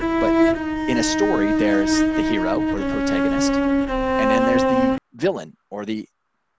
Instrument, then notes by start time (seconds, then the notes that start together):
cello
0.00 E4
0.54 D#4
2.77 C#4
3.87 C4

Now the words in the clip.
But in a story, there's the hero or the protagonist, and then there's the villain or the